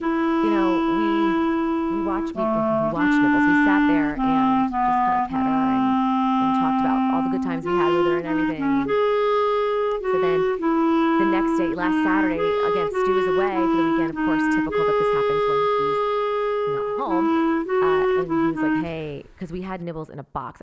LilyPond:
\new Staff \with { instrumentName = "clarinet" } { \time 4/4 \tempo 4 = 102 e'1 | a4 d'2 c'4 | b4 c'2.~ | c'4 f'4 dis'8 cis'8 gis'4~ |
gis'4 fis'4 e'2 | dis'4 gis'4 fis'4 e'4 | dis'4 gis'2.~ | gis'4 e'4 fis'4 e'8 dis'8 | }